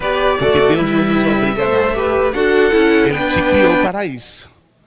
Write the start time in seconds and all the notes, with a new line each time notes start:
0.00 B3 G4 B4 D5
0.39 A3 F#4 A4
0.75 G3 E4 B4 E5
1.55 A3 A4 C5
1.94 G4 B4
2.33 D4 F#4 A4 F#5
2.71 C#4 E4
3.09 B3 D4 B4 G5